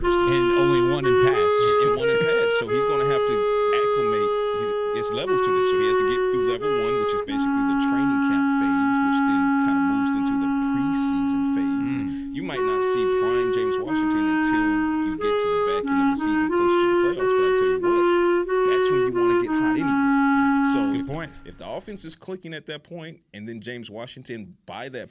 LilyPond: \new Staff \with { instrumentName = "clarinet" } { \time 4/4 \tempo 4 = 91 f'4. fis'8 gis'4 ais'4 | gis'1 | fis'2 gis'4 cis'4~ | cis'1~ |
cis'2. fis'4~ | fis'4 dis'2 gis'4 | cis'8 dis'8 f'4 fis'4 f'4 | fis'4 f'8 dis'8 cis'2 | }